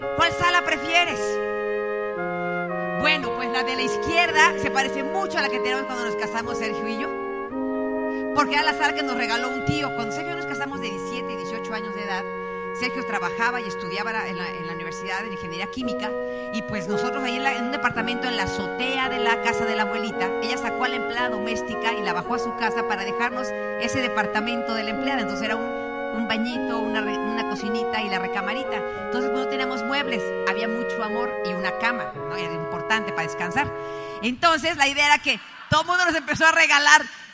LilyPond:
<<
  \new Staff \with { instrumentName = "trumpet" } { \time 4/4 \tempo 4 = 56 f''4 dis''4 f''8 dis''8 cis''4~ | cis''4 c''4 cis''4 dis''4 | f''2 cis''2~ | cis''2~ cis''8. dis''4 f''16~ |
f''8. fis''4 f''4 fis''8 f''8 dis''16~ | dis''8. cis''4 dis''4 f''4 fis''16~ | fis''8. gis''4 fis''4. f''8. | dis''2 cis''2 | }
  \new Staff \with { instrumentName = "horn" } { \time 4/4 cis''4 c''2 ais'4~ | ais'4 gis'4. g'8 gis'4~ | gis'2 ais'2~ | ais'2~ ais'8. b'4~ b'16~ |
b'8. ais'4 b'4 ais'8 gis'8 fis'16~ | fis'16 gis'8 ais'4 c''4 cis''4~ cis''16~ | cis''8. gis'4 ais'8. c''8 cis''4~ | cis''4 c''4 gis'2 | }
  \new Staff \with { instrumentName = "trombone" } { \time 4/4 gis'2~ gis'8 fis'8 f'4 | dis'2 cis'4 dis'4 | cis'2. fis'4~ | fis'2.~ fis'8. gis'16~ |
gis'8. cis'4 gis'4 cis'4 dis'16~ | dis'16 f'8 fis'4 gis'2 cis'16~ | cis'8. dis'8 f'8 fis'4 gis'4~ gis'16 | ais'4 gis'8 fis'8 e'2 | }
  \new Staff \with { instrumentName = "tuba" } { \time 4/4 cis'4 gis4 f4 ais8 gis8 | g4 gis4 ais4 c'4 | cis'4 cis4 fis2~ | fis2~ fis8. b4 gis16~ |
gis8. fis4 gis4 ais4 b16~ | b8. ais4 gis4 cis'8 c'8 ais16~ | ais8. c'4 ais4~ ais16 gis4 | fis4 gis4 cis2 | }
>>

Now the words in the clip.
¿Cuál sala prefieres? Bueno, pues la de la izquierda se parece mucho a la que tenemos cuando nos casamos Sergio y yo. Porque era la sala que nos regaló un tío. Cuando Sergio y yo nos casamos de 17 y 18 años de edad, Sergio trabajaba y estudiaba en la, en Universidad de Ingeniería Química y pues nosotros ahí en, en un departamento en la azotea de la casa de la abuelita, ella sacó a la empleada doméstica y la bajó a su casa para dejarnos ese departamento de la empleada. Entonces era un, un bañito, una, una cocinita y la recamarita. Entonces pues, no teníamos muebles, había mucho amor y una cama, ¿no? Era importante para descansar. Entonces la idea era que todo mundo nos empezó a regalar